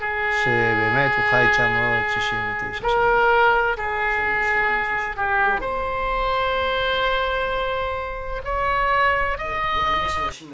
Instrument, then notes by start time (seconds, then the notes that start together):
oboe
0.00 G#4
2.83 A#4
3.77 G#4
5.16 G4
5.60 C5
8.44 C#5
9.37 D#5